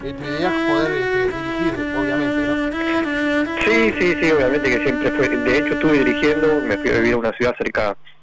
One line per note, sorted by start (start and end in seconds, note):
0.00 0.20 C#4
0.23 0.42 D4
0.42 0.85 E4
0.85 1.28 F#4
1.31 1.74 E4
1.75 2.72 D4
2.72 3.04 E4
3.04 3.45 D4
3.45 3.89 E4
3.93 7.15 D4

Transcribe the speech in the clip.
tu idea es poder este, dirigir, obviamente, ¿no? Sí, sí, sí, obviamente que siempre fue, de hecho estuve dirigiendo, me fui a vivir a una ciudad cerca